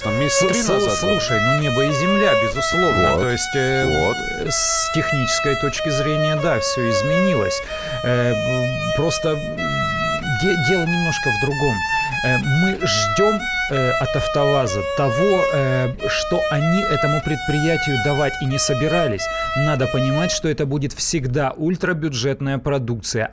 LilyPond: \new Staff \with { instrumentName = "violin" } { \time 4/4 \tempo 4 = 94 cis''4 dis''4 e''8 dis''8 cis''4 | e''4 fis''2 e''4~ | e''4 dis''4 cis''2 | dis''2. e''4 |
fis''4 gis''4 a''4 gis''8 fis''8 | e''4 fis''8 e''8 dis''4 cis''4~ | cis''4 dis''4 e''4 fis''4~ | fis''4 dis''4 e''4 dis''4 | }